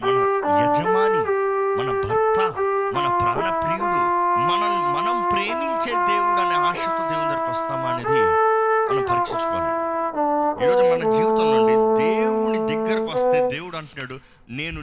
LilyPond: \new Staff \with { instrumentName = "trombone" } { \time 4/4 \tempo 4 = 142 g'4 d'4 a'4 g'4~ | g'4 a'4 g'4 f'4 | e'4 f'2.~ | f'4 e'4 f'2 |
e'2. a'4~ | a'4 g'8 f'8 e'2 | d'4 b4 a2~ | a2. b4 | }